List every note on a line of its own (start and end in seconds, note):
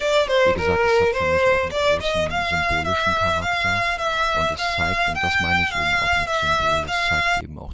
0.00 0.27 D5
0.27 0.56 C5
0.57 1.12 A#4
1.12 1.70 C5
1.70 1.99 D5
2.00 2.29 D#5
2.29 2.84 F5
2.84 3.41 E5
3.41 3.98 F5
3.98 4.55 E5
4.57 5.14 F5
5.14 5.70 G5
5.70 6.26 F5
6.26 6.83 E5
6.87 7.41 F5